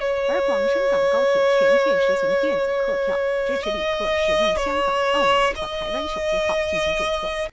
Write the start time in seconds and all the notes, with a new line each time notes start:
0.00 C#5
3.62 D#5
4.56 C#5
5.55 D#5